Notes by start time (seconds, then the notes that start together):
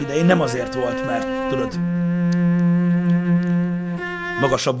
0.00 A#3
0.58 C4
1.72 F3
3.97 F4